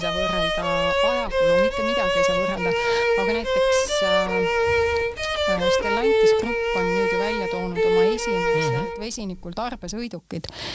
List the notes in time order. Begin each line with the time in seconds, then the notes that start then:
0.00 D#5
0.61 C#5
1.30 C5
1.71 C#5
2.56 A#4
3.44 C5
3.88 D5
4.27 A#4
5.16 D#5
5.36 D5
5.59 C5
5.81 A#4
6.02 A4
6.43 A#4
7.75 A4
8.17 A#4